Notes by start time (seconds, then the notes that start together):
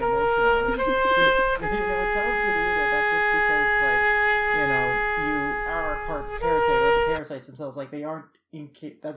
0.00 A#4
0.77 C5
1.61 G#4
6.40 A#4